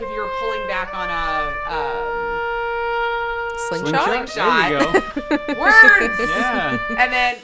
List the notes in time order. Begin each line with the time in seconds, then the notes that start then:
0.00 C5
0.85 D5
1.71 A#4
4.27 D#5
5.15 D5